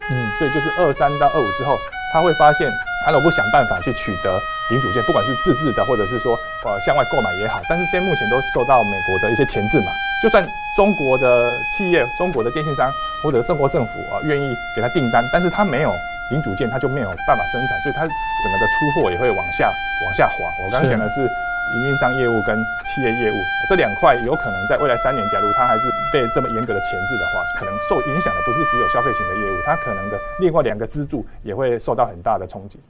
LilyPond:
\new Staff \with { instrumentName = "oboe" } { \time 4/4 \tempo 4 = 63 gis'4 cis''4 fis''4 f''4 | dis''2. f''4 | g''4 gis''4 g''4 gis''4~ | gis''4 dis''4 f''2~ |
f''2 g''4 a''4 | g''2 f''2 | g''4. f''8 e''2 | f''4 d''2. | }